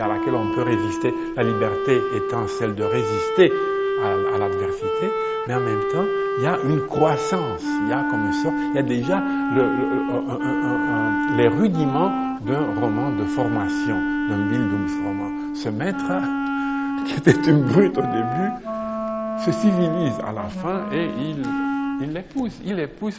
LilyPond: \new Staff \with { instrumentName = "clarinet" } { \time 4/4 \tempo 4 = 87 e'2 g'2 | a'4 g'2 a'4 | g'2 a'4 d'4~ | d'4 cis'2 d'4~ |
d'4 c'4 d'2~ | d'2. cis'4~ | cis'4 d'8 cis'8 b4 a4~ | a4. gis16 fis16 gis4 cis'4 | }